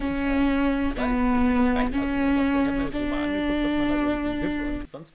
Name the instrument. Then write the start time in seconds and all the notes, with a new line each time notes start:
viola
0.00 C#4
0.97 B3
1.92 C#4
2.93 D4